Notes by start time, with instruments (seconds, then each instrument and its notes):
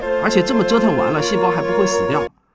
0.00 bassoon A3, cello F4, violin C5, saxophone C5
1.13 bassoon A#3, saxophone A#4, violin C#5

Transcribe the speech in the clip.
而且这么折腾完了，细胞还不会死掉，